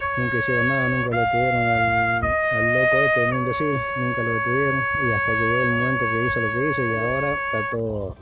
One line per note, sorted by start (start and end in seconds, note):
0.00 1.11 C#5
1.11 2.22 F5
2.22 3.31 D#5
3.31 7.76 C#5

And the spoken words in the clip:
Nunca hicieron nada, nunca lo tuvieron al, loco este en un decir, nunca lo detuvieron. Y hasta que llegó el momento que hizo lo que hizo y ahora está todo